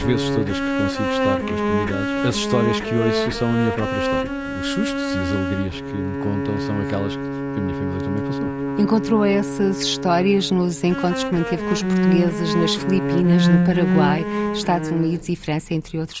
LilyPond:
\new Staff \with { instrumentName = "cello" } { \time 4/4 \tempo 4 = 127 cis4 cis'4 c'4 gis4 | cis'4 gis4 a4 ais4 | c'4 cis'2. | cis1~ |
cis1~ | cis2. cis'8 c'8 | ais8 gis8 fis4 gis4 cis4 | f4 fis4 gis4 dis4 | }